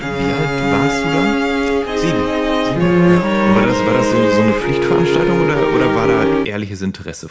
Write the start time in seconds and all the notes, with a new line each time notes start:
0.00 C#3 C#4 G#4 F5
0.91 C#4
1.84 C4 D#4 D#5
2.75 F3 F4 C#5
3.21 G3 D#4 A#4
3.67 G#3 C5
4.16 G#4
4.60 C#3 F4 A#4
5.53 D#3 D#4 G4
6.02 C#4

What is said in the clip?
Wie alt warst du da? Sieben. Sieben. Ja. Und war das, war das so, so eine Pflichtveranstaltung oder, oder war da ehrliches Interesse